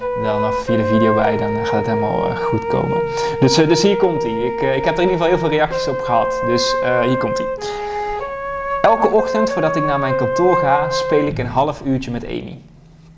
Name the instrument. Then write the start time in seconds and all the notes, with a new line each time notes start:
flute
0.00 B4
0.66 C5
1.23 A#4
5.70 C5
7.57 G#4
8.19 C#5
9.17 C5
9.48 C#5
10.08 C5